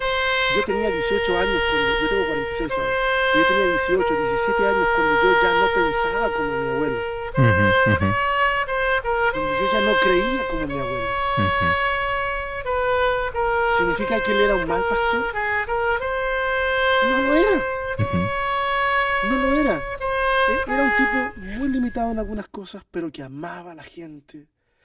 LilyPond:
\new Staff \with { instrumentName = "oboe" } { \time 4/4 \tempo 4 = 90 c''4 ais'2. | c''2 ais'2~ | ais'2. c''4 | cis''4 c''8 ais'8 c''2 |
cis''2. b'4 | ais'4 c''4 ais'4 gis'8 ais'8 | c''2. cis''4~ | cis''2 c''4 gis'4 | }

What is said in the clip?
Yo tenía 18 años cuando, yo tengo 46 ahora, pero yo tenía 18, 17 años cuando yo ya no pensaba como mi abuelo. Donde yo ya no creía como mi abuelo. ¿Significa que él era un mal pastor? No lo era. No lo era. E, era un tipo muy limitado en algunas cosas, pero que amaba a la gente,